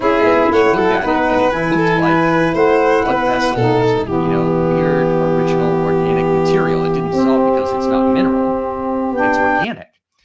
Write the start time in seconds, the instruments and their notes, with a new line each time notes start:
0.00 tuba C#4, saxophone E4, violin G#4, flute E5
0.23 tuba B3
0.50 tuba A3, violin C#5, flute F#5
0.75 tuba F#3, violin A4
1.02 tuba B3, saxophone D#4, violin B4
1.51 tuba E3, saxophone E4, flute G#5
1.77 violin A4
2.03 violin B4
2.54 tuba A3, violin C5, flute F#5
3.05 tuba B3, violin B4
3.55 tuba B2, saxophone D#4, violin A4
3.83 flute E5
4.06 tuba E3, saxophone B3, violin G4
7.12 saxophone C4, tuba C4
9.12 tuba B3, saxophone D4, flute G5